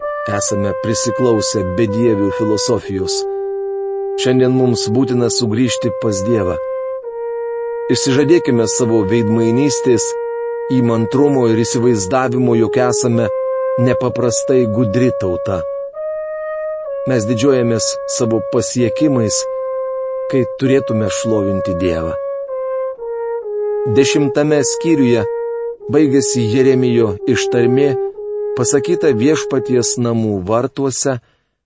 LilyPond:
\new Staff \with { instrumentName = "horn" } { \time 4/4 \tempo 4 = 64 d''8 c''4. b'4 g'4~ | g'2 c''4. ais'8~ | ais'1~ | ais'4 gis'4 c''4 cis''4~ |
cis''4 dis''4 cis''2 | c''2 cis''2 | c''8 ais'8 gis'4 ais'4. gis'8~ | gis'4 g'4 gis'2 | }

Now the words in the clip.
esame prisiklausę bedievių filosofijos. Šiandien mums būtina sugrįžti pas Dievą. Išsižadėkime savo veidmainystės, įmantrumo ir įsivaizdavimo, jog esame nepaprastai gudri tauta. Mes didžiuojamės savo pasiekimais, kai turėtume šlovinti Dievą. Dešimtame skyriuje baigėsi Jeremijo ištarmė, pasakyta viešpaties namų vartuose